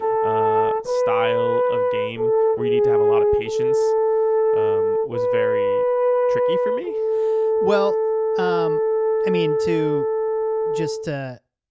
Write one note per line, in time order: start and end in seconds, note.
0.00 0.84 A4
0.85 2.14 B4
2.16 2.57 A4
2.57 3.43 G#4
3.44 5.11 A4
5.11 6.82 B4
6.83 11.12 A4